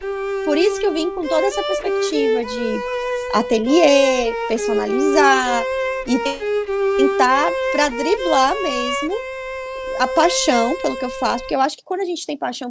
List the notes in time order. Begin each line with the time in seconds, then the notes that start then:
0.01 G4
1.23 C5
1.51 D5
1.82 G4
2.12 A4
2.42 B4
3.64 C5
4.23 A#4
4.56 G#4
4.87 G4
5.44 C5
6.06 A#4
6.39 G#4
6.66 G4
7.27 C5
7.90 A#4
8.17 C5
8.48 C#5
9.10 C5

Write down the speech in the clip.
Por isso que eu vim com toda essa perspectiva de ateliê, personalizar e tentar para driblar mesmo a paixão pelo que eu faço, porque eu acho que quando a gente tem paixão